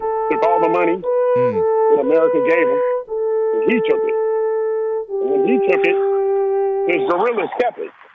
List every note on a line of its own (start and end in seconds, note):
0.00 1.00 A4
1.02 1.52 B4
1.52 2.02 A4
2.02 3.04 B4
3.07 5.08 A4
5.08 7.11 G4